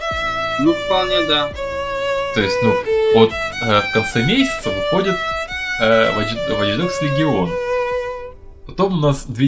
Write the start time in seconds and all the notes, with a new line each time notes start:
0.00 E5
0.65 D5
1.55 C#5
2.39 B4
2.85 A4
3.30 E5
3.52 F#5
3.73 G5
4.12 F#5
4.38 E5
4.63 D5
5.04 E5
5.47 F#5
5.90 E5
6.34 D5
6.79 C#5
7.45 B4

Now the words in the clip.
Ну, вполне да. То есть, ну, вот э, в конце месяца выходит э, Watch Dogs Legion. Потом у нас две